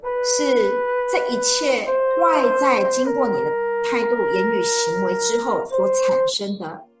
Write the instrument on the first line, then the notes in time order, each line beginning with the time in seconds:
horn
0.03 B4
1.85 C5
3.06 A#4
5.70 C5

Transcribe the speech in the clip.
是这一切外在经过你的态度、言语、行为之后所产生的